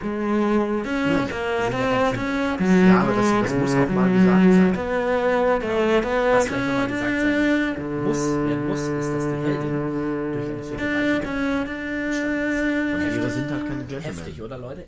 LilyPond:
\new Staff \with { instrumentName = "cello" } { \time 4/4 \tempo 4 = 139 gis2 cis'4 ais4 | c'4 cis'4 fis4 gis4 | cis4 fis2 b4~ | b4 a4 b4 cis'4 |
d'2 d2~ | d1~ | d4 d'4 cis'4 d'4~ | d'1 | }